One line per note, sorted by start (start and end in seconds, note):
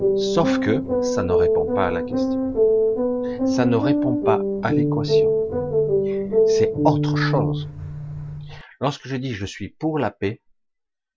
0.00 0.41 G3
0.41 0.84 C4
0.88 1.28 B3
1.28 1.67 A3
1.67 2.09 B3
2.11 2.54 C4
2.55 2.96 A3
2.96 3.38 B3
3.38 3.80 C4
3.80 4.22 D4
4.22 4.64 G3
4.68 5.07 D3
5.07 5.50 A3
5.51 5.71 B3
5.71 5.88 A3
5.88 6.30 G3
6.31 6.73 A3
6.75 7.59 D3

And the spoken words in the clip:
sauf que ça ne répond pas à la question. Ça ne répond pas à l'équation. C'est autre chose. Lorsque je dis je suis pour la paix,